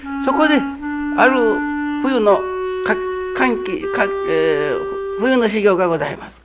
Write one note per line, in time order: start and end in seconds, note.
0.00 0.76 C#4
0.78 2.26 D4
2.26 3.78 F#4
3.79 5.30 G4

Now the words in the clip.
そこである冬の寒気か、えー、冬の修行がございます。